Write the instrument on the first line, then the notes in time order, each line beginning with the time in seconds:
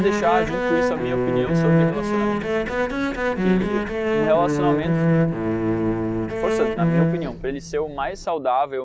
cello
0.00 G#3
0.23 A3
0.48 B3
0.98 B2
1.47 E3
1.93 G#3
2.42 A3
2.68 B3
2.90 C#4
3.15 B3
3.36 F#3
3.63 G#3
3.88 A3
4.35 D3
4.84 E3
5.32 A2
6.29 A3
6.76 E3